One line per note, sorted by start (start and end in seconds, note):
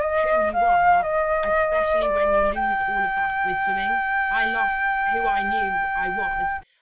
0.00 0.51 D#5
0.52 1.02 F5
1.02 2.02 D#5
2.02 2.52 D5
2.55 6.61 G5